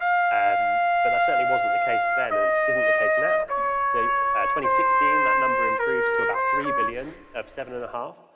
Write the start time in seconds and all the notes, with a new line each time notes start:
0.00 F5
2.30 D#5
3.48 C#5
4.63 C5
5.78 A#4
6.34 C5
6.64 C#5